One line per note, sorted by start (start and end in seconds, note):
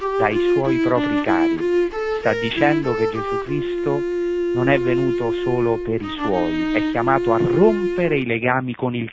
0.00 0.32 G4
0.32 0.63 F4
0.65 0.94 E4
0.94 1.25 D4
1.25 1.57 E4
1.59 1.90 F4
1.91 2.22 A4
2.22 2.54 A#4
2.55 2.84 E4
2.84 3.14 A4
3.14 3.45 G4
3.47 6.00 F4
6.03 6.17 D#4
6.17 6.31 D4
6.31 6.94 D#4
6.94 8.20 F4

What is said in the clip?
dai suoi propri cari, sta dicendo che Gesù Cristo non è venuto solo per i suoi, è chiamato a rompere i legami con il